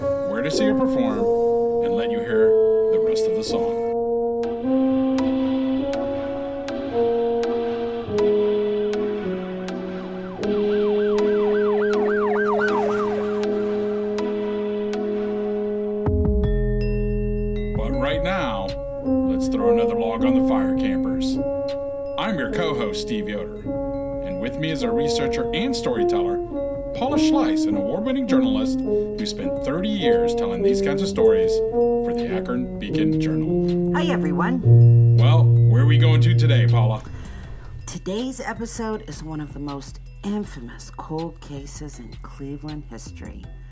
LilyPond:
\new Staff \with { instrumentName = "tuba" } { \time 4/4 \tempo 4 = 52 cis'8 c'8 ais4 a4 ais4 | c'4 cis'4 ais4 gis4 | fis4 gis2.~ | gis2.~ gis8 cis'8~ |
cis'8 c'8 ais8 c'4 cis'4 gis8~ | gis8 cis'4 ais4 f'8 cis'8 dis'8 | cis'8 c'8 gis8 cis'8 ais8 g8 a8 ais8 | fis8 dis8 f4 ais,2 | }